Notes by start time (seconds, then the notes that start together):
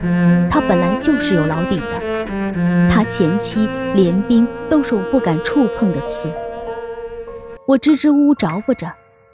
0.01 F3
0.52 C4
1.01 D4
1.54 C4
1.78 A#3
2.00 A3
2.28 G3
2.54 F3
3.01 A#3
3.54 C4
4.05 A#3